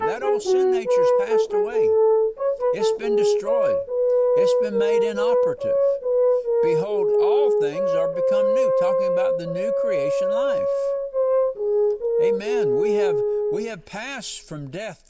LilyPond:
\new Staff \with { instrumentName = "horn" } { \time 4/4 \tempo 4 = 140 a'8 gis'8 fis'4 b'4 a'8 gis'8 | a'4. cis''8 b'8 a'8 gis'4 | cis''4 b'2 ais'4 | b'4 cis''4 b'4 ais'4 |
gis'2 cis''4 c''4~ | c''2 cis''2~ | cis''2 c''4 gis'4 | ais'4 gis'2. | }